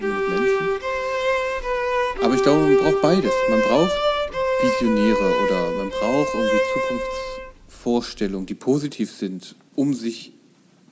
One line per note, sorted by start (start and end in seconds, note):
0.00 0.80 G4
0.81 1.61 C5
1.62 2.15 B4
2.16 3.23 G4
3.23 3.74 C5
3.74 4.28 D5
4.32 4.83 C5
4.83 5.90 B4
5.90 7.50 C5